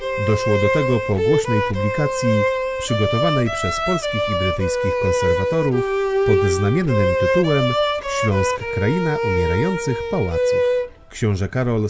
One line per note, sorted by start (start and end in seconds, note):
0.00 1.14 C5
1.17 1.44 A4
1.44 1.72 B4
1.74 2.88 C5
2.88 3.45 D5
3.45 4.02 E5
4.02 4.59 D5
4.59 5.71 B4
5.71 6.85 G4
6.88 7.44 C5
7.44 8.01 D5
8.02 8.30 C#5
8.30 8.59 B4
8.59 10.31 A#4
10.31 10.88 B4